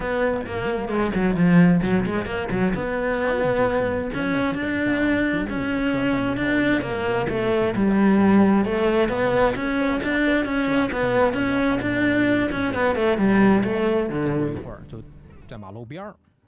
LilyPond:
\new Staff \with { instrumentName = "cello" } { \time 4/4 \tempo 4 = 132 b4 ais4 gis8 fis8 f4 | fis8 gis8 ais8 fis8 b2~ | b4 cis'4 d'2 | cis'2 d'4 ais4 |
a4 g2 a4 | b4 cis'4 d'4 cis'4 | b4 cis'4 d'4. cis'8 | b8 a8 g4 a4 d4 | }